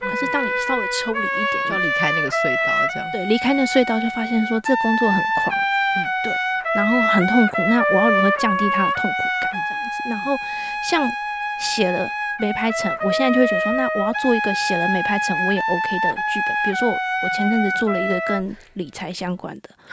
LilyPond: \new Staff \with { instrumentName = "trumpet" } { \time 4/4 \tempo 4 = 104 b'2 cis''4 d''4 | e''4 fis''2. | a''4. g''4 fis''4 e''8~ | e''8 fis''8 e''8 d''4 cis''4 fis''8~ |
fis''8 gis''2.~ gis''8~ | gis''4. fis''8 e''8 dis''4.~ | dis''8 gis''2~ gis''8 a''4 | gis''4 fis''2 e''4 | }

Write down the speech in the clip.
可是当你稍微抽离一点，就要离开那个隧道，这样。对，离开那个隧道，就发现说这工作很狂，嗯，对，然后很痛苦。那我要如何降低他的痛苦感？这样子。然后像 写了没拍成，我现在就会觉得说，那我要做一个写了没拍成我也 OK 的剧本。比如说我，我前阵子做了一个跟理财相关的，